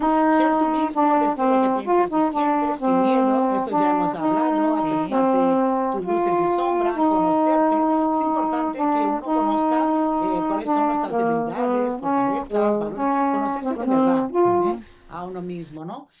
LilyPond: \new Staff \with { instrumentName = "saxophone" } { \time 4/4 \tempo 4 = 130 dis'2 d'4 c'4 | f'8 dis'8 d'4 c'2 | d'4 dis'2 c'4~ | c'4 f'2 dis'4~ |
dis'2. d'4 | dis'2. d'4 | ais4 b4 cis'4 gis4 | cis'4. c'16 ais16 c'4 f'4 | }